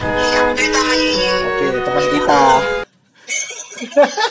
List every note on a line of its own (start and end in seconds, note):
0.00 1.13 G#3
0.00 0.55 B3
0.00 0.56 D#4
0.00 0.56 G#4
0.55 1.13 D#4
0.55 0.85 G#4
0.55 1.13 B4
0.87 1.44 B4
1.13 1.68 F#3
1.13 2.29 F#4
1.13 1.73 C#5
1.44 1.72 A#4
1.68 2.25 B3
1.68 2.29 D#5
1.75 2.84 B4
2.29 2.57 A#3
2.29 2.84 G#4
2.29 2.84 F5
2.57 2.84 G#3